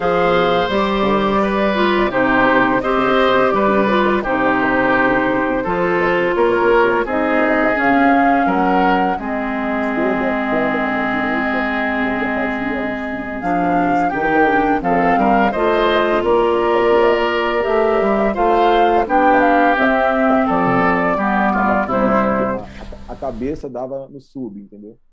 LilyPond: <<
  \new Staff \with { instrumentName = "flute" } { \time 4/4 \tempo 4 = 85 f''4 d''2 c''4 | dis''4 d''4 c''2~ | c''4 cis''4 dis''4 f''4 | fis''4 dis''2.~ |
dis''2. f''4 | g''4 f''4 dis''4 d''4~ | d''4 e''4 f''4 g''8 f''8 | e''4 d''2 c''4 | }
  \new Staff \with { instrumentName = "oboe" } { \time 4/4 c''2 b'4 g'4 | c''4 b'4 g'2 | a'4 ais'4 gis'2 | ais'4 gis'2.~ |
gis'1 | g'4 a'8 ais'8 c''4 ais'4~ | ais'2 c''4 g'4~ | g'4 a'4 g'8 f'8 e'4 | }
  \new Staff \with { instrumentName = "clarinet" } { \time 4/4 gis'4 g'4. f'8 dis'4 | g'4. f'8 dis'2 | f'2 dis'4 cis'4~ | cis'4 c'2.~ |
c'2. d'4 | dis'8 d'8 c'4 f'2~ | f'4 g'4 f'4 d'4 | c'2 b4 g4 | }
  \new Staff \with { instrumentName = "bassoon" } { \time 4/4 f4 g2 c4 | c'4 g4 c2 | f4 ais4 c'4 cis'4 | fis4 gis2.~ |
gis2. f4 | dis4 f8 g8 a4 ais4~ | ais4 a8 g8 a4 b4 | c'4 f4 g4 c4 | }
>>